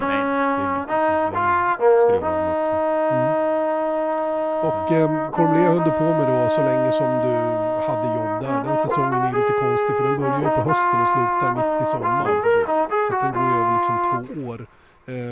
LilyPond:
\new Staff \with { instrumentName = "trombone" } { \time 4/4 \tempo 4 = 135 cis'2 dis'4 f'4 | ais4 dis'2.~ | dis'1 | d'4 dis'2.~ |
dis'2. cis'8 dis'8 | f'8 fis'8 gis'2 cis'8 dis'8 | f'2 dis'4 f'8 gis'8 | ais'8 dis'8 gis'8 fis'8 f'2 | }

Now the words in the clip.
Nej, nej. Det är inget liksom. Det är skruvar och muttrar. Mm. Och eh, Formel E höll du på med då så länge som du hade jobb där. Den säsongen är lite konstig för den börjar ju på hösten och slutar mitt i ja, sommaren. precis. så att den går ju över liksom två år. Eh,